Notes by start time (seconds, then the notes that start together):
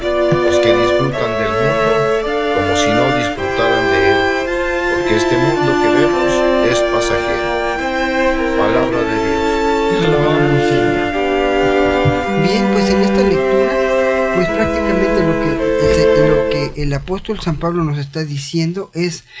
0.00 B3 F4 D5
1.12 A4 C#5 E5
1.18 A3
2.21 D4 D5 F5
3.35 E4 G4 C5 G5
4.46 F4 A5
5.02 E4
5.55 D4 D5
6.11 C4
6.69 A#3 G5
7.75 C4 E4 C5
8.37 A#4
8.91 C#4 A4 A5
10.02 D4 F4 F5
11.11 B3 D4 G4
12.22 G3 G4 B4
13.31 C4 C5 E5
14.46 G#3 E4 B4
15.55 A3 A4 C5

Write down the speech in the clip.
Los que disfrutan del mundo, como si no disfrutaran de él. Porque este mundo que vemos es pasajero. Palabra de Dios. alabamos, Señor. Bien, pues en esta lectura pues prácticamente lo que, el, lo que el apóstol San Pablo nos está diciendo es